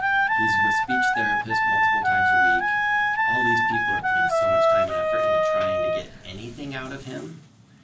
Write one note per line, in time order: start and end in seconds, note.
0.00 0.28 G5
0.28 0.85 A5
0.88 1.14 F#5
1.14 1.42 G#5
1.49 2.03 A5
2.03 2.60 F#5
2.60 3.16 G#5
3.16 3.71 A5
3.71 4.00 G#5
4.02 4.30 F#5
4.30 4.87 E5
4.87 6.02 D#5